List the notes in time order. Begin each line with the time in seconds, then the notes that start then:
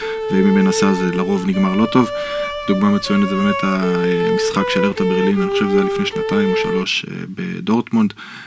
0.00 A4
1.52 D5
3.04 C#5
3.80 A4
4.54 B4
4.95 A4
5.34 G4
6.11 A4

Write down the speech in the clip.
ואם היא מנסה זה לרוב נגמר לא טוב. דוגמה מצוינת זה באמת המשחק של ארטה ברלין, אני חושב שזה היה לפני שנתיים או שלוש בדורטמונד,